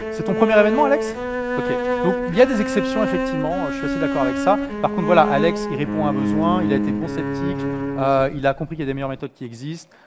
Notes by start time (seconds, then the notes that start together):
0.00 A3
1.14 B3
2.33 C4
3.51 C#4
4.68 G#3
5.84 G#2
7.02 C#3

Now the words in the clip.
C'est ton premier événement, Alex? Ok. Donc, il y a des exceptions, effectivement. Je suis assez d'accord avec ça. Par contre, voilà, Alex, il répond à un besoin. Il a été bon sceptique. Euh, il a compris qu'il y a des meilleures méthodes qui existent.